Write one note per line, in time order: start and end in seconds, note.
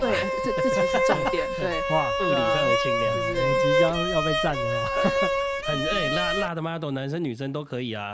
0.00 1.70 C5
1.70 3.34 C#5
3.34 3.91 C5
3.93 4.50 D#5
4.53 5.62 C#5
5.62 6.47 D#5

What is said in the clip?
对，这这其实是重点。对， 哇，物理上的清凉对，对我们即将要被占了哦。很哎、辣辣的 model，男生女生都可以啊。